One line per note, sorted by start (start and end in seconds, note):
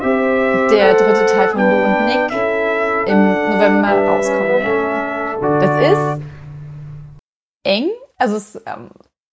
0.00 0.80 C4
0.00 0.79 G4
0.00 1.54 C5
0.00 0.77 E5
0.77 1.55 A3
0.77 1.57 A4
0.77 1.54 F#5
1.54 2.32 B3
1.54 2.31 D4
1.54 2.31 B4
1.54 2.29 G5
2.29 3.08 C#4
2.29 3.07 E4
2.29 3.85 A4
2.29 3.06 E5
3.07 4.22 D4
3.07 3.86 D4
3.07 3.85 F#5
3.85 4.63 G3
3.85 4.64 B4
3.85 5.39 E5
4.23 4.42 C#4
4.46 4.61 B3
4.61 5.40 A3
4.61 5.38 C#4
4.61 6.18 A4
5.41 6.18 D3
5.41 6.18 F#4
5.41 6.19 D5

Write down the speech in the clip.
der dritte Teil von Lou und Nick im November rauskommen werden. Das ist eng, also es ähm,